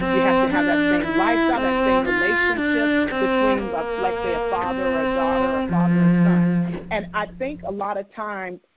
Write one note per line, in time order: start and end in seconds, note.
0.00 0.50 C4
0.50 1.02 D4
1.03 1.55 E4
1.55 2.05 C4
2.05 2.56 F4
2.56 3.08 D4
3.10 3.58 C4
3.58 4.62 A#3
4.64 5.67 C4
5.69 6.72 F3